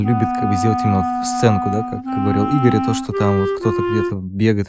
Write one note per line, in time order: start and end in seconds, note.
0.00 2.03 B3
2.03 3.06 C4
3.10 3.59 G4
3.59 4.11 F4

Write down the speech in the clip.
любит как бы сделать именно вот сценку, да, как, как говорил Игорь, то, что там вот кто-то где-то бегает.